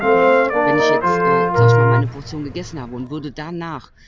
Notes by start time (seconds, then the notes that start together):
0.00 A3 C4 C5 F5
0.49 A#3 D4 A#4 D5
0.77 D#4
1.01 F3 F4 A4 C5
1.52 A#2 A#4